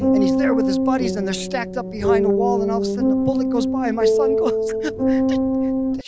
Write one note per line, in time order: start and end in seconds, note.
0.00 0.99 C4
0.99 1.99 F#3
2.02 2.99 G3
2.99 3.98 C4
3.98 4.98 A3
4.99 5.99 C4